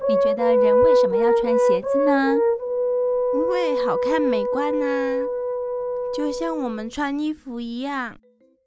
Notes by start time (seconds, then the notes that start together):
0.00 C#5
0.37 B4
1.10 A#4
1.43 B4
1.82 C#5
2.23 A#4
2.58 B4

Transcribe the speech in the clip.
你觉得人为什么要穿鞋子呢？因为好看美观啊，就像我们穿衣服一样。